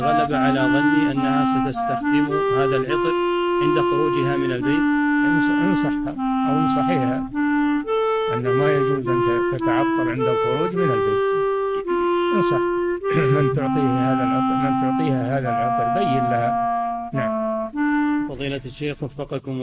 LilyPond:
\new Staff \with { instrumentName = "clarinet" } { \time 4/4 \tempo 4 = 105 ais8 c'8 d'4 c'4 ais8 d'8 | g'4 f'2. | d'2~ d'8. c'4~ c'16~ | c'8. d'4 a'4 g'4 f'16~ |
f'8. e'4 a'4 g'4~ g'16~ | g'8. f'2 g'4 c'16~ | c'2. ais4~ | ais2 a4 d'4 | }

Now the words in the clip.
غلب على ظني أنها ستستخدم هذا العطر عند خروجها من البيت؟ انصحها أو انصحيها أنه ما يجوز أن تتعطر عند الخروج من البيت. انصح من تعطيه هذا العطر من تعطيها هذا العطر بين لها. نعم. فضيلة الشيخ وفقكم